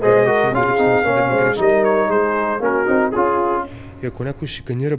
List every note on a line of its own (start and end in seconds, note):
0.00 0.51 G#3
0.00 0.26 G#4
0.00 0.27 C5
0.00 0.54 D#5
0.26 0.52 F#4
0.26 0.53 A#4
0.51 0.77 C#4
0.51 0.78 F4
0.51 1.06 G#4
0.51 1.58 F5
0.78 1.03 C4
0.78 1.03 D#4
1.03 1.29 A#3
1.03 1.55 C#4
1.03 1.27 C#5
1.27 1.57 G#3
1.27 1.53 C5
1.55 2.08 G3
1.55 2.60 D#4
1.55 2.08 A#4
1.55 1.84 D#5
1.84 2.10 C#5
2.08 2.59 G#3
2.08 2.60 G#4
2.08 2.62 C5
2.59 2.85 A#3
2.59 2.86 C#4
2.59 3.13 F#4
2.59 3.11 A#4
2.86 3.13 C4
2.86 3.12 D#4
3.11 3.67 C#4
3.11 3.65 F4
3.11 3.67 F4
3.11 3.63 G#4